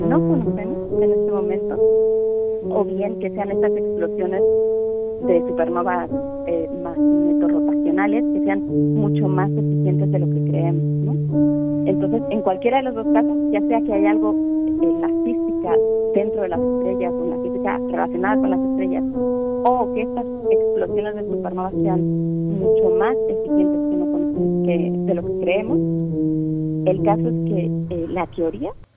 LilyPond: \new Staff \with { instrumentName = "tuba" } { \time 4/4 \tempo 4 = 69 e8 fis8 gis4 a4 fis4 | gis4 a4 b4 cis'4 | d'2 d2~ | d4 d'4 cis'4 d'4 |
dis'4 e'4 a4 b4~ | b4 c'4 b4. a8 | gis8 fis8 e4 a4 d'4 | f4 fis8 e8 dis4 e4 | }